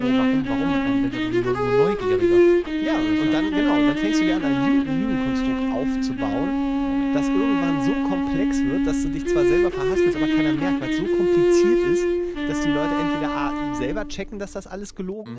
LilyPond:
\new Staff \with { instrumentName = "viola" } { \time 4/4 \tempo 4 = 136 c'4 cis'4. dis'8 f'16 fis'16 gis'8~ | gis'8 fis'8 f'4 dis'2 | d'4 dis'4 cis'4 c'4~ | c'2 cis'2~ |
cis'1~ | cis'4 f'4 fis'8 f'8 dis'4 | cis'8 dis'8 f'2. | d'1 | }